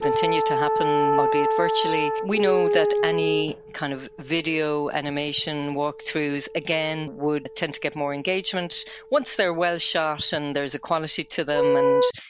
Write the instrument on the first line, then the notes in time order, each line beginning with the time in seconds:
horn
0.01 A4
2.32 G#4
3.48 A4
11.53 B4